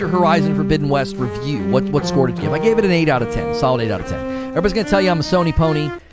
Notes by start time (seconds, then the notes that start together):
0.02 G3
1.21 G#3
1.58 G3
2.00 F3
2.42 D#3
3.20 A#3
4.01 C4
4.82 D4
5.22 D#4
5.60 F4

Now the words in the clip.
your Horizon Forbidden West review? What what score did you give? I gave it an 8 out of 10, solid 8 out of 10. Everybody's going to tell you I'm a Sony pony.